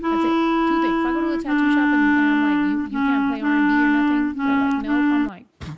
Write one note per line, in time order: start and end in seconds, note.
0.00 1.44 E4
1.44 2.88 D4
2.90 3.38 C#4
3.40 4.34 D4
4.34 4.82 C#4
4.84 5.29 D4